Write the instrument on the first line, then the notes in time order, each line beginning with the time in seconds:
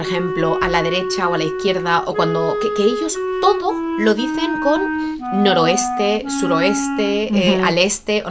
clarinet
0.00 F#4
2.11 G#4
3.11 F#4
3.64 E4
4.14 D#4
5.17 B3
6.21 C#4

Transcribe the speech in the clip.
ejemplo, a la derecha o a la izquierda, o cuando. que ellos todo lo dicen con noroeste, suroeste, eh, al este o